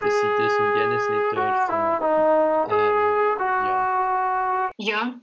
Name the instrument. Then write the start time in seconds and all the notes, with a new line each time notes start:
trombone
0.01 G#4
1.36 F#4
1.69 E4
2.01 D#4
2.70 G#4
3.39 F#4